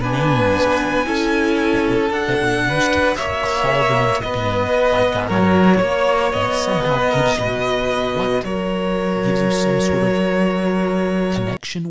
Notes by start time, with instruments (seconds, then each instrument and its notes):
0.00 cello B3, viola D4, violin B4 G#5
1.05 cello C#4, viola E4, violin A4
2.10 cello D4, viola F#4, violin F#5
2.68 violin B4
3.16 cello A#3, violin C#5 E5
4.20 cello B3, violin B4 D#5
5.26 cello F#3, violin A#4 C#5
5.77 cello A#3, violin C#5
6.32 cello B3, violin D#5
6.84 violin B4
7.10 violin A#4
7.37 cello B2, violin B4
8.43 cello F#3, violin A#4 C#5